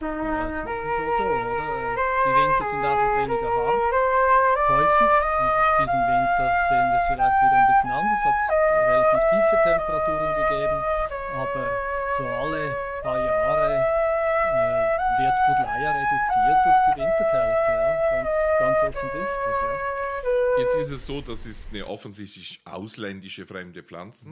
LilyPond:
\new Staff \with { instrumentName = "flute" } { \time 4/4 \tempo 4 = 92 dis'4 ais'2 c''4 | gis'4 ais'4 c''4 d''4 | dis''4 f''2 g''4 | gis''4 dis''4 e''4 dis''4~ |
dis''4 cis''2. | dis''4 e''2 fis''4 | gis''4 fis''4 e''2 | dis''4 cis''2 b'4 | }